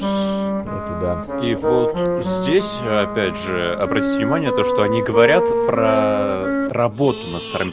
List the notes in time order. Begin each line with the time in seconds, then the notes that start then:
0.00 G3
0.65 G#3
1.26 C#3
1.61 D#3
1.93 F3
2.23 F#3
2.57 G#3
3.82 C#4
4.43 B3
5.12 A#3
5.72 C4
6.40 C#4